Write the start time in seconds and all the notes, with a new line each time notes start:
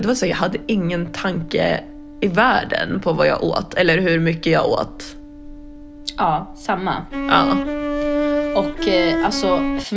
0.00 D4
7.12 C#4
7.65 D4
8.78 E4
9.30 C#4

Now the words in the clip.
Det var så jag hade ingen tanke i världen på vad jag åt eller hur mycket jag åt. Ja, samma. Ja. Och eh, alltså för